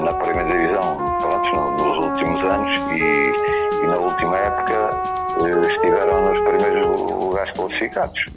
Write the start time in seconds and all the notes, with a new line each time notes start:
0.00 F#4
0.98 F4
1.99 C#4
2.99 G#4
4.00 F#4
5.51 G#4
5.76 A4
6.00 G#4